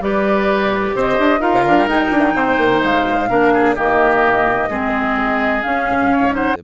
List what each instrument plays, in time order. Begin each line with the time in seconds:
0.00 bassoon G3, clarinet G4, oboe B4, flute D5
0.94 bassoon C4, oboe C5, flute D#5
1.18 bassoon D4
1.40 bassoon D#4, clarinet F4, oboe A#4, flute F5
1.67 bassoon D4
1.86 bassoon D#4, clarinet D#4, flute G5
2.10 bassoon D4
2.35 bassoon C4, oboe C5
2.57 bassoon A#3
2.83 bassoon G#3, flute F5
3.29 bassoon A#3, clarinet D4, oboe A#4
3.53 oboe G#4
3.75 bassoon D#3, clarinet A#3, oboe G4, flute D#5
4.69 bassoon G#3, clarinet C4, oboe G#4
5.62 clarinet C#4, bassoon C#4, flute F5
6.11 oboe C#5
6.31 clarinet D#4, oboe C5, flute F#5